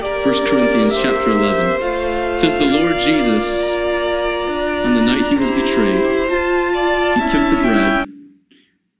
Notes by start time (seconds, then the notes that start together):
0.00 A#3 G4 A#4 D5
0.90 C5 E5
1.79 A3 F4 F5
2.70 A#3 D5
3.61 A#5
4.47 D4
5.38 E4 G4 C5
6.28 F4 A5
6.73 D5
7.18 C#4 E4 E5
7.63 G5